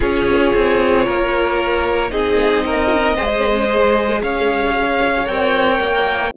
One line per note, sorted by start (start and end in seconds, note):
0.00 0.53 C#4
0.00 2.09 F4
0.00 1.05 G#4
0.00 2.11 C#5
0.54 1.07 C4
1.05 2.11 A#3
1.05 2.11 A#4
2.09 3.16 C4
2.09 3.15 D#4
2.09 2.63 G#4
2.09 4.21 D#5
2.65 3.16 A#4
3.16 4.22 G#3
3.16 5.25 G#4
3.16 4.21 C5
4.22 5.27 C#4
4.22 6.31 C#5
4.22 5.27 F5
5.25 5.79 C4
5.25 6.30 A#4
5.25 6.31 G5
5.79 6.31 A#3